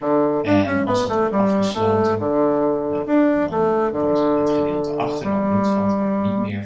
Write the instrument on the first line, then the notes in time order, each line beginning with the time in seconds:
bassoon
0.00 D3
0.45 D4
0.65 C#4
0.86 B3
1.08 A3
1.31 G3
1.74 A3
2.19 D3
3.06 D4
3.50 A3
3.92 D3
5.23 G3